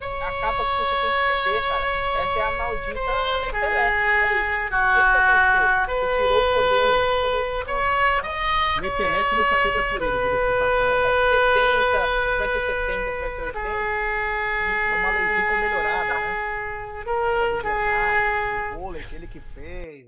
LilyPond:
\new Staff \with { instrumentName = "oboe" } { \time 4/4 \tempo 4 = 102 cis''1~ | cis''4 c''4 gis'2 | fis'2 b'2~ | b'4 cis''4 dis''4 cis''4~ |
cis''4 b'2.~ | b'2. gis'4~ | gis'1~ | gis'4 ais'4 gis'2 | }